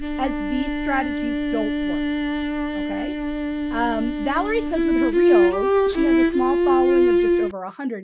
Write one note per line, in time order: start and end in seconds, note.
0.00 4.74 D4
4.75 5.12 E4
5.12 5.52 F4
5.52 5.91 G4
5.95 6.31 E4
6.31 7.50 F4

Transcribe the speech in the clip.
as these strategies don't work okay Um, Valerie says with her reels, she has a small following of just over 100